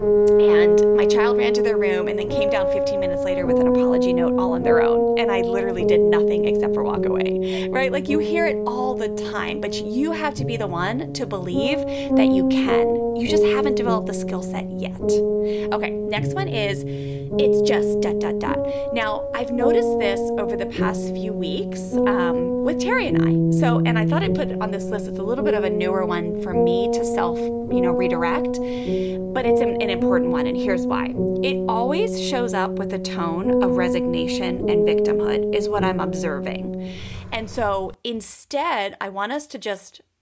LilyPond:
\new Staff \with { instrumentName = "tuba" } { \time 4/4 \tempo 4 = 52 gis2 cis'4 b4 | ais4 gis4 fis4 gis4~ | gis4 cis4 cis'8 c'8 ais8 gis8 | fis4 gis4 cis4 gis4 |
cis'4 ais4 fis4 b4 | e4 fis4 gis4 ais4 | b4 fis8 ais8 b4 fis4~ | fis4 b4 gis4 fis4 | }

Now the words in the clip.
And my child ran to their room and then came down 15 minutes later with an apology note all on their own. And I literally did nothing except for walk away, right? Like you hear it all the time, but you have to be the one to believe that you can. You just haven't developed the skill set yet. Okay, next one is it's just dot dot dot. Now, I've noticed this over the past few weeks um, with Terry and I. So, and I thought I'd put it on this list. It's a little bit of a newer one for me to self, you know, redirect, but it's an, an important one. And here's why. It always shows up with a tone of resignation and victimhood, is what I'm observing. And so instead, I want us to just